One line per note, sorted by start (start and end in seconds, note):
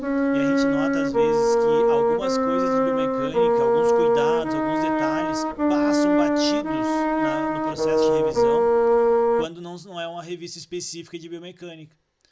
0.00 1.11 C#4
1.13 2.20 A#3
2.20 3.31 C4
3.33 4.42 A#3
4.42 5.54 D#4
5.57 6.64 D4
6.64 7.75 D#4
7.76 8.32 D#3
8.33 9.44 A#3